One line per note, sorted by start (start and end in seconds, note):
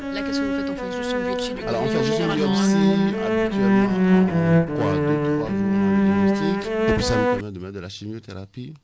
0.00 0.77 C#4
0.77 1.55 B3
1.60 2.36 A3
2.36 3.12 G3
3.12 3.50 A3
3.50 3.89 G3
3.89 4.28 F#3
4.31 4.67 E3
4.67 5.45 D3
5.48 6.64 G3
6.64 7.00 A3
7.00 7.39 B3